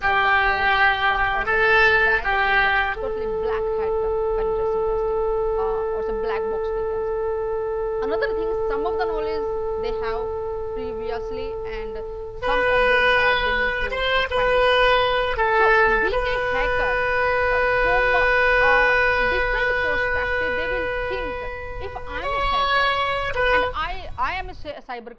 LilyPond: \new Staff \with { instrumentName = "oboe" } { \time 4/4 \tempo 4 = 81 g'2 a'4 g'4 | a'1~ | a'1~ | a'1~ |
a'8. b'2 c''8 b'8.~ | b'8. a'4 b'2~ b'16~ | b'1~ | b'2 cis''4. b'8 | }